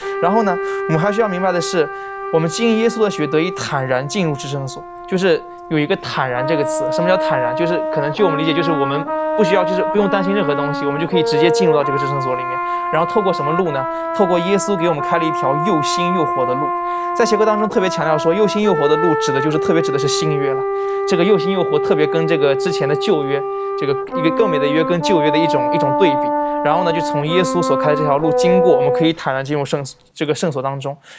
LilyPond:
\new Staff \with { instrumentName = "trombone" } { \time 4/4 \tempo 4 = 66 g'1 | f'2. dis'4~ | dis'4 cis'4 dis'4 cis'4~ | cis'16 ais8. f'2 e'4~ |
e'8 f'2. e'8~ | e'8 a'4 g'2~ g'8~ | g'2~ g'8 c'4 d'8~ | d'2 c'4 b4 | }